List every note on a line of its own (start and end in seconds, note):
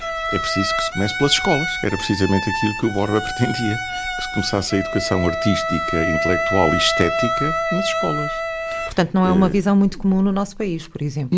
0.00 0.91 E5
0.91 1.85 F#5
1.88 2.82 A5
2.83 4.69 F#5
4.69 8.91 E5